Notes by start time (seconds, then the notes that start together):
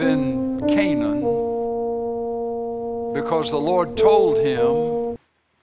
0.00 C4
0.61 D4
1.21 A#3
3.96 A3
4.55 A#3